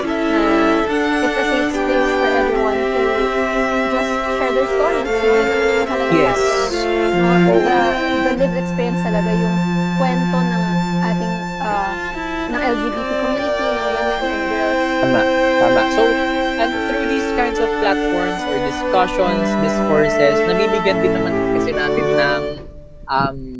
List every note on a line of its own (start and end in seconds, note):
0.00 0.83 C#4
0.00 0.86 E4
0.00 1.72 A4
0.08 0.88 E5
0.87 1.70 D4
0.87 2.52 D4
0.87 1.72 F#5
1.70 2.54 B3
1.70 4.20 G4
1.70 2.55 G5
2.52 4.19 C4
2.52 4.63 C4
2.52 5.05 E5
4.20 5.02 G4
4.20 12.53 C5
4.64 5.05 A#3
5.02 5.47 A3
5.02 5.85 A4
5.02 5.86 F5
5.47 5.87 A#3
5.86 6.28 C4
5.86 6.69 G4
5.86 6.69 E5
6.32 6.71 A#3
6.69 7.12 A3
6.69 7.94 F4
6.69 7.53 F5
7.13 7.53 F3
7.53 8.37 C4
7.53 8.36 G5
7.96 8.37 E4
8.37 11.70 F3
8.37 14.20 F4
8.37 13.37 A5
11.72 12.14 F4
12.14 12.50 E4
12.50 12.92 D4
12.50 14.20 D5
12.95 13.37 C4
13.37 14.20 A#3
13.37 17.53 G5
14.20 16.70 C4
14.20 17.54 E4
14.20 16.70 C5
16.71 17.53 C#4
16.71 18.37 A4
17.53 18.36 D4
17.53 20.86 D4
17.53 19.22 F#5
18.36 19.19 B3
18.36 20.04 B4
19.22 20.04 G3
19.22 21.71 E5
20.04 20.87 A3
20.04 21.29 A4
20.86 21.71 A2
20.86 21.69 C#4
21.29 21.71 G4
21.69 22.55 D3
21.69 22.52 A3
21.69 22.54 F#4
21.69 22.55 D5